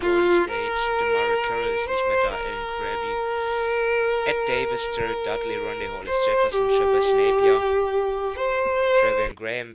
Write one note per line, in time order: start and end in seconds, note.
0.01 0.48 F4
0.48 1.86 A#4
1.86 2.30 C5
2.30 6.03 A#4
6.06 6.51 C5
6.51 8.36 G4
8.36 9.29 C5